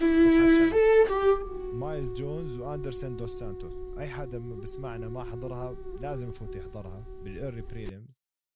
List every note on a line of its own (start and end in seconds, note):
0.00 0.71 E4
0.71 1.07 A4
1.08 1.42 G4
1.42 7.89 F#4